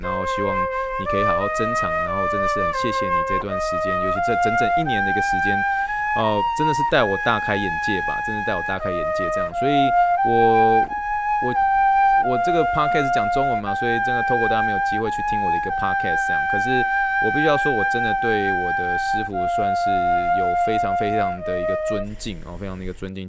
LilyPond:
\new Staff \with { instrumentName = "flute" } { \time 4/4 \tempo 4 = 87 c''4. d''8 dis''4 d''4 | c''4 dis''4 f''4 g''4~ | g''8 gis''8 ais''4 gis''2~ | gis''8. dis''4 f''4 g''4 gis''16~ |
gis''8. g''4 f''2 g''16~ | g''4.~ g''16 gis''4 g''4~ g''16~ | g''1 | f''2. dis''4 | }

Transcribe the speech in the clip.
然后希望你可以好好珍藏。然后真的是很谢谢你这段时间，尤其这整整一年的一个时间，哦、呃，真的是带我大开眼界吧，真的带我大开眼界这样。所以我我。我这个 podcast 讲中文嘛，所以真的透过大家没有机会去听我的一个 podcast 这样。可是我必须要说，我真的对我的师傅算是有非常非常的一个尊敬哦，非常的一个尊敬。